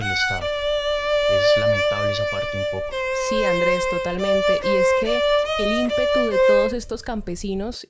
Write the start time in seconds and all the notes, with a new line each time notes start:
0.00 F#5
0.41 D5
2.90 C5
4.19 D5
4.62 C5
5.05 D5
5.45 D#5
5.89 D5
6.30 C5